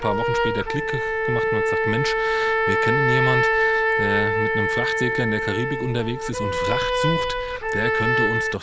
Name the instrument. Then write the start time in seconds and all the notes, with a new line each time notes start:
oboe
0.00 A#4
0.65 A4
6.32 B4
7.61 A4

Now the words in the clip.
paar Wochen später Klick gemacht und hat gesagt, Mensch, wir kennen jemand, der mit einem Frachtsegler in der Karibik unterwegs ist und Fracht sucht, der könnte uns doch